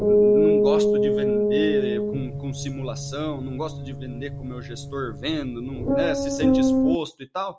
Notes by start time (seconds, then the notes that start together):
0.00 G#3
2.13 C#3
5.87 C#4
6.41 C4